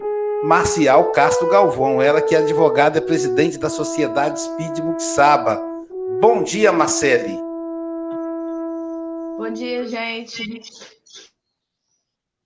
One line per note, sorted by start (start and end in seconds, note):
0.00 0.88 G#4
0.89 1.16 A4
1.16 1.75 B4
1.76 2.94 A4
2.95 3.53 F#4
3.53 5.88 E4
5.90 6.49 F#4
6.50 9.85 E4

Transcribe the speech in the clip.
Marcial Castro Galvão, ela que é advogada e presidente da Sociedade Speed Muxaba. Bom dia, Marcele. Bom dia, gente.